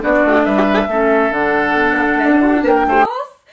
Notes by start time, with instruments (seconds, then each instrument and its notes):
0.00 bassoon B3, clarinet D4, oboe F#4, flute D5
0.24 bassoon A3
0.44 bassoon G3, oboe B4, flute E5
0.87 bassoon A3, clarinet C#4, oboe A4
1.30 bassoon D3, clarinet D4, flute F#5
2.22 bassoon D4
2.63 bassoon A#3, oboe A#4, flute G5
2.87 bassoon A3, oboe C5